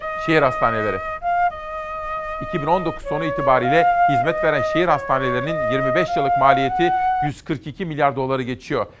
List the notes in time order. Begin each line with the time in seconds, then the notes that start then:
0.00 D#5
1.21 F5
1.49 D#5
3.03 C#5
3.62 F5
4.23 D#5
4.86 C#5
5.45 D#5
6.06 F5
6.67 F#5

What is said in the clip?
Şehir hastaneleri. 2019 sonu itibariyle hizmet veren şehir hastanelerinin 25 yıllık maliyeti 142 milyar doları geçiyor.